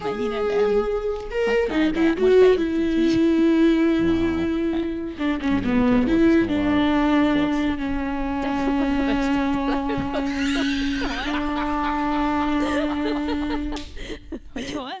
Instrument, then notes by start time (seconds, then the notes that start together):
viola
0.00 G#4
1.30 A#4
1.70 D#4
1.95 E4
2.17 F#4
2.57 E4
5.18 D4
5.41 C#4
5.64 B3
6.07 E4
6.48 D4
7.77 C#4
11.24 D4